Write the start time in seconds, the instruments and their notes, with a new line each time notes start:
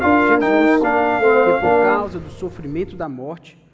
0.00 tuba D4, trombone F4, horn A#4, trumpet F5
0.40 trombone D#4, tuba D#4, trumpet G5
0.81 tuba A#3, trombone D4, trumpet F5
1.19 tuba A3, trombone C4, horn C5
1.61 tuba A#3, trombone D4, horn A#4